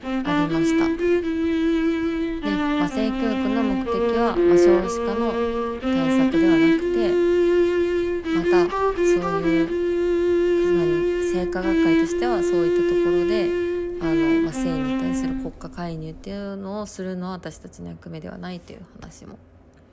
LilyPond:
\new Staff \with { instrumentName = "viola" } { \time 4/4 \tempo 4 = 124 c'8 d'8 e'4 f'8 e'4.~ | e'4 d'4 c'2 | ais4 f4 ais2 | c'4 e'4 f'2~ |
f'4 e'8 f'8 g'8 f'8 g'8 e'8 | f'1 | e'4 f'2.~ | f'4 e'4 c'2 | }